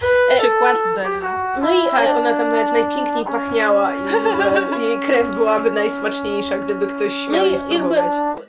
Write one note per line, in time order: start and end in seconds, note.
0.01 0.39 B4
0.39 1.00 A4
1.04 1.22 G4
1.22 1.62 F#4
1.62 2.02 E4
2.03 3.25 D4
3.27 7.96 C#4
7.96 8.36 D4